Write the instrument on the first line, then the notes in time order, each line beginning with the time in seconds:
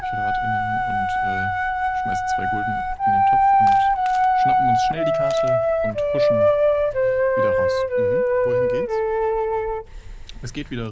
flute
0.00 F#5
2.98 G5
3.94 F#5
4.94 E5
5.94 D5
6.93 C5
7.89 B4
8.87 A4